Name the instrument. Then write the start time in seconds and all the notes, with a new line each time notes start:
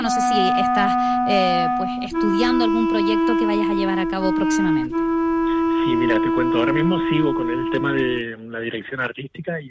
clarinet
0.00 B3
2.11 E4
4.16 D#4
4.89 E4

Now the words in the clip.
No sé si estás, eh, pues, estudiando algún proyecto que vayas a llevar a cabo próximamente. Sí, mira, te cuento, ahora mismo sigo con el tema de la dirección artística y